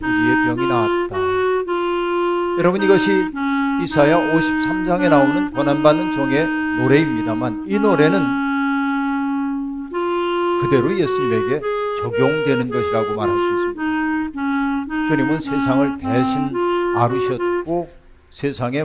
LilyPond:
\new Staff \with { instrumentName = "clarinet" } { \time 4/4 \tempo 4 = 109 dis'4 f'4 fis'4 f'4~ | f'4 dis'4 cis'4 dis'4~ | dis'4 d'4 dis'2~ | dis'2 cis'2~ |
cis'2 f'2 | fis'4 gis'4 ais'4 gis'4 | f'4 dis'4 cis'4 dis'4 | cis'4 c'4 f'4 fis'8 f'8 | }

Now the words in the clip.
우리의 병이 나았다. 여러분 이것이 이사야 53장에 나오는 고난받는 종의 노래입니다만 이 노래는 그대로 예수님에게 적용되는 것이라고 말할 수 있습니다. 주님은 세상을 대신 아르셨고 세상의